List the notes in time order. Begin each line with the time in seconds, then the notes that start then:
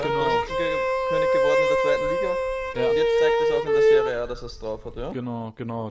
0.00 A#4
0.48 C5
2.74 A#4
3.65 A4